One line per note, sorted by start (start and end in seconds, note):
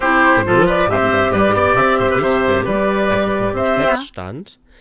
0.00 0.44 C4
0.00 0.45 E4
0.00 0.44 G4
0.00 0.65 C5
0.45 0.90 F3
0.45 0.87 F4
0.45 0.66 A4
0.66 0.88 B4
0.66 0.90 D5
0.87 1.33 C4
0.87 3.95 G4
0.87 1.32 C5
0.87 1.32 E5
1.32 1.53 G3
1.32 1.54 B4
1.32 1.75 D5
1.53 1.75 B3
1.53 1.99 D5
1.75 2.20 C4
1.75 2.64 E5
1.99 2.10 C5
2.10 2.21 B4
2.21 2.65 C3
2.21 2.64 C5
2.64 3.52 G3
2.64 3.52 B4
2.64 3.55 D5
3.52 3.95 C4
3.52 3.95 C5
3.52 3.95 E5